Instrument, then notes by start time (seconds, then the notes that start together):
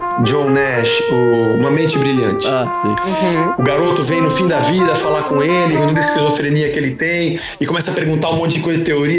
trombone
0.00 F4
0.23 G4
0.46 G#4
0.73 A#4
1.92 G#4
2.15 G4
2.63 F4
3.09 D#4
3.34 F4
3.59 G4
4.07 C4
4.50 D4
4.77 F4
5.00 G4
5.25 C4
5.47 F4
5.73 D#4
5.93 D4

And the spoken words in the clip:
John Nash, o Uma Mente Brilhante. Ah, sim. Uhum. O garoto vem no fim da vida falar com ele, com toda a esquizofrenia que ele tem, e começa a perguntar um monte de coisa de teoria.